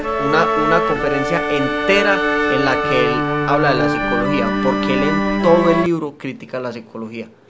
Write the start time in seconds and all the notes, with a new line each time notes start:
0.00 A3 A4 C#5 E5
0.94 D4 D5 F#5
2.83 D3
3.77 D4 G5
4.00 G3
4.24 B5
5.39 E4 C#5